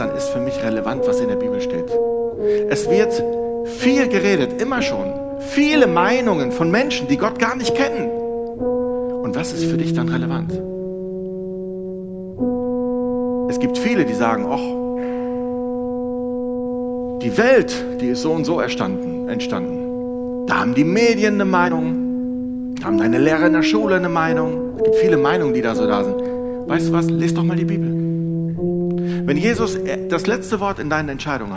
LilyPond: \new Staff \with { instrumentName = "tuba" } { \time 4/4 \tempo 4 = 63 cis'4 b4 ais8 gis8 ais4 | b4 cis'4 b2 | ais4 b4 e4 fis4~ | fis4 b2.~ |
b1~ | b1 | e'8 dis'8 cis'8 b8 a4 b4 | e2 f4 fis4 | }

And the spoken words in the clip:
dann ist für mich relevant, was in der Bibel steht. Es wird viel geredet, immer schon. Viele Meinungen von Menschen, die Gott gar nicht kennen. Und was ist für dich dann relevant? Es gibt viele, die sagen, ach, die Welt, die ist so und so entstanden. Da haben die Medien eine Meinung, da haben deine Lehrer in der Schule eine Meinung. Es gibt viele Meinungen, die da so da sind. Weißt du was? Lies doch mal die Bibel. Wenn Jesus äh, das letzte Wort in deinen Entscheidungen